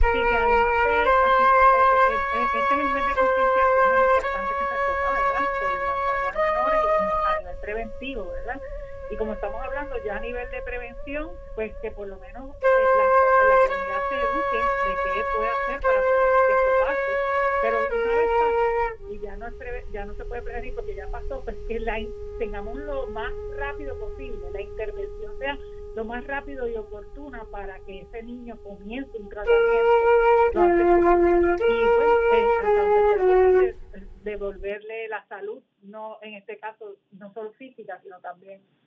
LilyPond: \new Staff \with { instrumentName = "flute" } { \time 4/4 \tempo 4 = 57 ais'4 c''4 cis''4 c''4 | cis''2 dis''4 cis''4~ | cis''1 | c''4 cis''2 c''4 |
cis''4 ais'4 gis'2~ | gis'1~ | gis'1 | ais'4 f'4 ais'4 gis'8 fis'8 | }